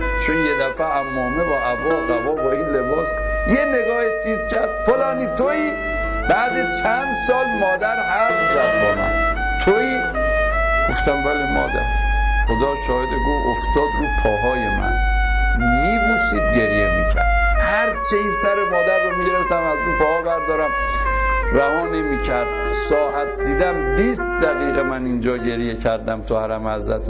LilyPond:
\new Staff \with { instrumentName = "trumpet" } { \time 4/4 \tempo 4 = 77 b'4 cis''2 dis''4~ | dis''2. e''4 | fis''4 gis''4 fis''8 e''8 dis''8 e''8 | fis''4 dis''8 e''8 fis''4 gis''4 |
ais''2 gis''4 fis''4 | f''4 dis''4 f''8 dis''8 cis''4 | dis''8 cis''8 c''4 cis''4 c''8 ais'8 | gis'2 g'4 f'4 | }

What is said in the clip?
چون یه دفعه امامه با عبا قبا با این لباس یه نگاه تیز کرد. فلانی توی بعد چند سال مادر حرف زد با من. توی گفتم بله مادر. خدا شاهد گو افتاد رو پاهای من. میبوسید گریه می‌کرد. هر چه این سر مادر رو می‌گرفتم از رو پاها بردارم. رها نمی‌کرد. ساعت دیدم 20 دقیقه من اینجا گریه کردم تو حرم حضرت.